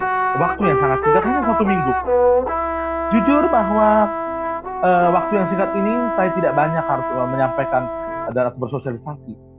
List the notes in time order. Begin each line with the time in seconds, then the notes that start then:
0.00 F#4
0.62 G4
1.02 A4
1.23 F#4
1.43 E4
1.66 F#4
2.05 B3
2.48 E4
4.63 F#4
5.02 E4